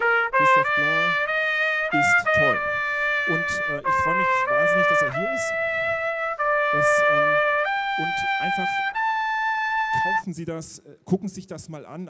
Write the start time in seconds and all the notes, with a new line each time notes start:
0.00 A#4
0.32 C5
0.64 D5
1.26 D#5
1.91 F5
2.25 D#5
2.53 D5
3.84 C5
4.46 D5
5.13 E5
6.37 D5
7.65 G5
8.94 A5